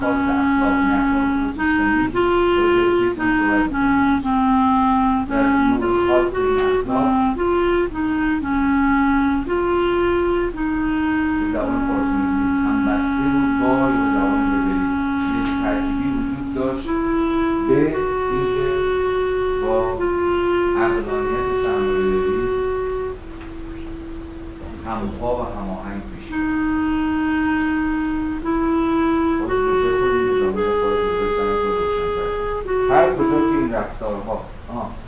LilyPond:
\new Staff \with { instrumentName = "clarinet" } { \time 4/4 \tempo 4 = 57 cis'4. dis'8 f'4 dis'8 cis'8 | c'4 cis'8 f'8 fis'8 c'8 f'8 dis'8 | cis'4 f'4 dis'4 cis'4~ | cis'1 |
e'4 fis'2 f'4 | fis'2 e'2~ | e'4 dis'2 e'4 | fis'4 gis'2 fis'8 e'8 | }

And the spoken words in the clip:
خاص اخلاق این یعنی اخلاق پروتستانی راجع اتیکس هم صحبت می‌کنیم. در نوع خاص این اخلاق به زبان پارسونزی هم بسته بود با یا به زبان وبری یعنی ترکیبی وجود داشت به اینکه با اقلانیت سرمایه داری همپا و هماهنگ پیش باز رو بخونیم ادامه باز رو روشن هر کجا که این رفتارها آه